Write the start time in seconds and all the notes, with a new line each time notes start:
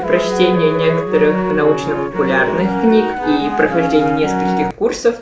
0.00 G#3 G#4 B4 E5
0.27 F#3 F#5
0.54 E3 C#5
1.06 F#3 A#4
1.31 F#4
1.57 C#3 G#4
1.83 F4
2.12 F#3 F#4 A#4
2.38 G#3
2.61 A#3 C#4 F#5
2.87 D#4 F#4
3.17 B3 D#4 G#4
3.39 G#3 B3
3.68 C#4 F5
3.95 C#3
4.21 F#3 A#4 F#5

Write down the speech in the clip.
прочтения некоторых научно-популярных книг и прохождения нескольких курсов.